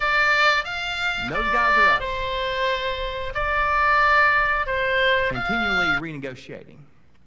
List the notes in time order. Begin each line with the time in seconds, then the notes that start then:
0.00 D5
0.64 F5
1.34 D5
2.00 C5
3.34 D5
4.66 C5
5.34 F5